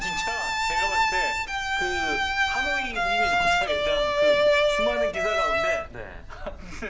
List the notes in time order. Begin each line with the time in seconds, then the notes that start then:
0.00 A5
1.47 G5
2.95 F5
3.66 D5
5.14 E5